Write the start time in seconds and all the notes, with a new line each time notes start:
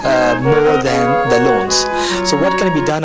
0.00 G#3 D#4 C5 G#5
0.40 A#3 A#4 C#5 F#5
0.63 C4 D#5
0.85 C#4 G#4 C#5 F5
1.04 B3
1.24 A#3 F#4 F#5
1.64 G#3 B4 G#5
1.89 F4
2.07 F#3 C#5 A#5
2.30 C#4
2.48 F#4
2.73 F4